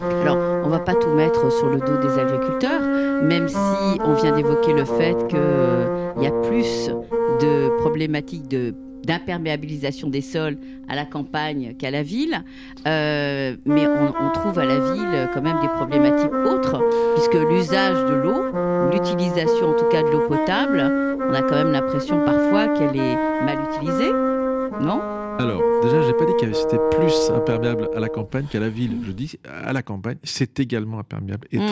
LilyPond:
\new Staff \with { instrumentName = "bassoon" } { \time 4/4 \tempo 4 = 68 f4 ais4 c'4 cis'4 | g8 a8 ais8 ais,8 f4 ais,4 | ais4 c'2.~ | c'2.~ c'8 d'8 |
e'8 c'8 f'8 e'8 d'8 c'8 ais4 | c'4 f4 ais4 dis'16 cis'8. | c'4 d'4 dis'4 c'4 | gis4 ais4 dis2 | }